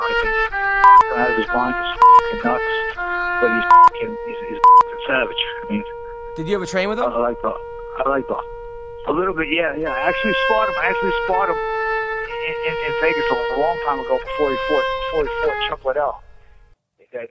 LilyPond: \new Staff \with { instrumentName = "oboe" } { \time 4/4 \tempo 4 = 122 ais'8 a'8 g'4 a'4 f'4 | ais'4 a'4 f'2 | ais'1~ | ais'1~ |
ais'1 | c''2 ais'4 a'4~ | a'4 ais'2.~ | ais'4 c''2 ais'8 gis'8 | }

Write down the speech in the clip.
I think he's out of his mind. He's fucking nuts, but he's fucking, he's, he's fucking savage. I mean, Did you ever train with him? I like Bel. I like Bel. A little bit, yeah, yeah. I actually sparred him. I actually sparred him in, in, in Vegas a long time ago before he fought before he fought Chuck Liddell. That,